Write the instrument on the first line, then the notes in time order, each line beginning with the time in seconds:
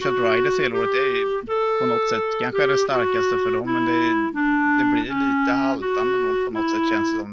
clarinet
0.00 F#4
0.71 G4
1.47 A4
2.52 G4
2.90 F#4
3.63 E4
4.32 D4
5.06 C#4
5.78 F#4
6.51 E4